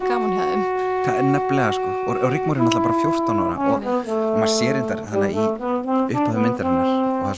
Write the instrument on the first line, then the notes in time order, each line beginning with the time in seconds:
saxophone
0.00 F#4
2.54 E4
3.54 C#4
3.83 B3
4.04 A3
5.09 G3
5.32 A3
5.59 B3
5.84 C4
6.11 D4
6.33 B3
6.59 C4